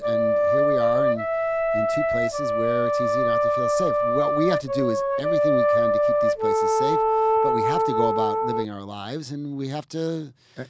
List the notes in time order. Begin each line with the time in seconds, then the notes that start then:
0.00 D5
1.15 E5
2.30 D5
4.64 C#5
5.21 D5
6.36 A4